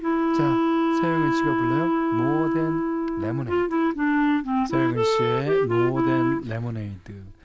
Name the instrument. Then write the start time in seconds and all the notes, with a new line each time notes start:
clarinet
0.00 E4
3.47 F4
3.68 E4
3.94 D4
4.43 C4
4.68 E4
4.93 A4
5.45 G4
5.67 F4
5.92 E4